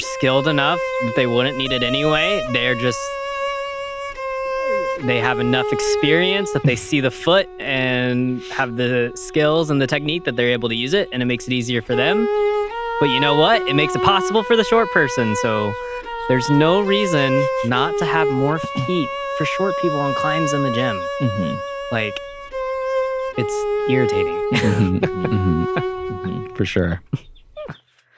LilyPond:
\new Staff \with { instrumentName = "violin" } { \time 4/4 \tempo 4 = 72 c''2 dis''4 cis''4~ | cis''4 c''4 gis'2 | fis'1~ | fis'2~ fis'16 gis'4 ais'8.~ |
ais'16 fis'4 b'2 ais'8.~ | ais'16 c''4 gis'4 cis''4.~ cis''16~ | cis''2. c''4 | gis'2 fis'2 | }